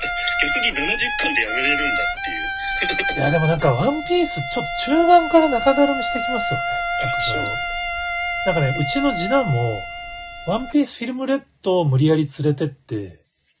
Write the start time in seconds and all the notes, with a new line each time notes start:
0.00 F5
0.73 G#5
1.47 F5
2.16 G5
3.59 F5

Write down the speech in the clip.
逆に70巻でやめれるんだっていう。いや、でもなんかワンピースちょっと中盤から中だるみしてきますよね。なんかそあの、なんかね、うちの次男も、ワンピースフィルムレッドを無理やり連れてって、